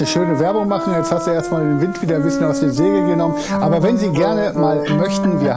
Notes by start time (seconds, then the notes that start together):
0.00 D#4
0.67 E4
1.35 F4
2.05 C#4
2.74 D4
3.47 G3
3.79 F#3
4.12 E3
4.53 D3
4.87 G3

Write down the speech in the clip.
eine schöne Werbung machen, jetzt hast du erstmal den Wind wieder ein bisschen aus den Segel genommen. Aber wenn Sie gerne mal möchten, wir